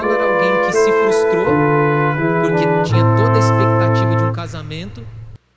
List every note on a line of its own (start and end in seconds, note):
0.00 0.70 G#3
0.00 0.73 F4
0.00 0.71 B4
0.00 0.74 D5
0.70 1.42 A3
0.70 1.44 E4
0.70 2.15 A4
0.70 1.09 C5
1.09 2.90 B4
1.44 2.17 D3
1.44 2.16 F4
2.17 2.88 E3
2.17 2.52 E4
2.17 2.89 G#4
2.52 2.88 D4
2.88 4.33 A2
2.88 4.36 C4
2.88 4.35 E4
2.88 4.35 A4